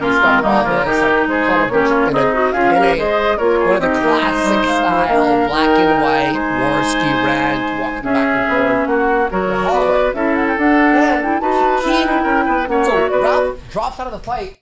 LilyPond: <<
  \new Staff \with { instrumentName = "flute" } { \time 4/4 \tempo 4 = 142 ais'2. c''4 | cis''4 dis''4 f''4 dis''4 | cis''4 dis''2 f''4~ | f''4 g''2 gis''4~ |
gis''2. e''4~ | e''4 fis''4 cis''4 d''4 | e''8 fis''16 g''16 fis''4. g''8 a''4 | g''2 fis''8 e''8 d''4 | }
  \new Staff \with { instrumentName = "oboe" } { \time 4/4 f'4 dis'8 f'8 g'4 gis'4 | g'8 f'8 dis'4 gis'8 ais'8 c''4 | ais'8 gis'8 g'4 c''2 | ais'2. c''4~ |
c''2. gis'4~ | gis'4 fis'4 ais'4 b'4 | a'2. b'4~ | b'4 ais'8 b'8 cis''4 b'4 | }
  \new Staff \with { instrumentName = "clarinet" } { \time 4/4 cis'8 c'8 ais4 dis'2 | cis'4 gis'8 fis'8 f'8 g'8 gis'4 | f'4 dis'2. | d'4 dis'2.~ |
dis'2. cis'4~ | cis'2 fis'2 | e'4 d'4. e'8 fis'4 | e'2 cis'8 fis'4. | }
  \new Staff \with { instrumentName = "bassoon" } { \time 4/4 ais8 gis8 g8 f8 dis4 gis4 | ais4 c'4 cis'4 gis4 | ais4 c'8 ais8 gis8 g8 gis8 f8 | ais4 dis2 gis4~ |
gis2. cis'4 | b4 ais4 fis4 b4 | cis'4 d'2 dis'4 | e'8 dis'8 cis'8 b8 ais4 b4 | }
>>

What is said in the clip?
discover all this. I call my bitch in a in a one of the classic style black and white Warski rant, walking back and forward in a hallway. Then Keem, so Ralph drops out of the fight,